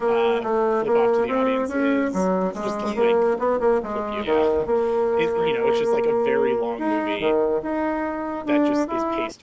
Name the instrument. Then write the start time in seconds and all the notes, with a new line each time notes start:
bassoon
0.00 A#3
0.42 A3
0.86 A#3
1.27 C4
1.68 C#4
2.13 F#3
2.54 G#3
2.95 A#3
3.38 B3
3.60 A#3
3.82 G#3
4.25 D#3
4.66 A#3
6.78 D#4
7.19 D#3
7.62 D#4
8.45 D4
8.87 E4